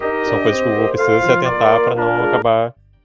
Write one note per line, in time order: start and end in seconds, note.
0.00 0.26 D#4
0.00 0.95 G4
0.00 0.46 A#4
0.00 0.96 D#5
0.26 0.50 D4
0.49 0.73 C4
0.49 1.46 C5
0.73 0.95 A#3
0.95 1.19 A3
0.95 1.96 F4
0.95 1.44 F5
1.23 1.47 F3
1.44 2.17 A#3
1.44 1.93 A#4
1.44 1.92 D5
1.93 2.42 D4
1.93 2.41 F4
1.93 2.42 A#4
2.17 2.42 G#3